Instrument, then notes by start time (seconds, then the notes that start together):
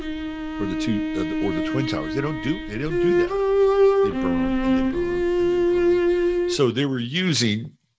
viola
0.00 D#4
2.89 F4
3.28 G4
4.12 C4
4.93 F4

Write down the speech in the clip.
or the two uh, or the twin towers. They don't do they don't do that. They burn and they burn and they burn. So they were using